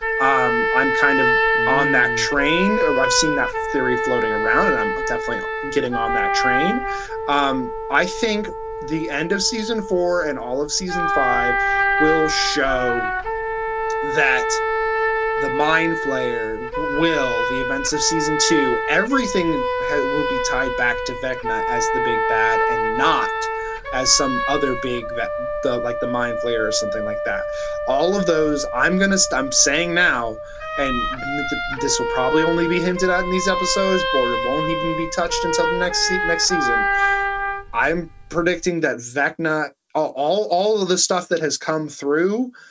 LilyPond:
\new Staff \with { instrumentName = "oboe" } { \time 4/4 \tempo 4 = 51 a'2 b'4 a'4~ | a'4 g'4 a'2~ | a'4~ a'16 g'4. fis'8 a'8.~ | a'2~ a'16 b'4 a'8.~ |
a'16 b'2 a'4.~ a'16~ | a'16 cis''4 d''2~ d''8.~ | d''2 dis''8 f''8 ais'4 | c''2 ais'8 gis'8 g'4 | }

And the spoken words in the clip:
Um, I'm kind of on that Mm. train. or I've seen that theory floating around, and I'm definitely getting on that train. Um, I think the end of season four and all of season five will show that the mind flayer will the events of season two everything ha- will be tied back to vecna as the big bad and not as some other big the like the mind flayer or something like that. All of those i'm gonna i'm saying now and th- this will probably only be hinted at in these episodes or it won't even be touched until the next se- next season. I'm predicting that vecna all all of the stuff that has come through